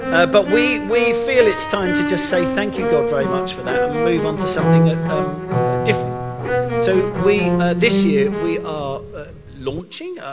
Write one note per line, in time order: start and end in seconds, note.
0.00 0.45 C4
0.45 0.89 D4
0.89 1.36 A#3
1.36 1.82 D#4
1.84 2.29 D4
2.29 2.75 C4
2.79 3.21 A#3
3.21 3.67 F#3
3.70 3.92 B3
3.92 4.15 A#3
4.16 4.37 G#3
4.37 4.60 F#3
4.61 5.06 E3
5.06 5.52 F#3
5.52 6.44 B2
6.46 6.68 B3
6.68 6.91 A#3
6.93 7.16 G#3
7.17 7.39 F#3
7.39 7.85 F3
7.85 8.31 G3
8.31 8.77 G#3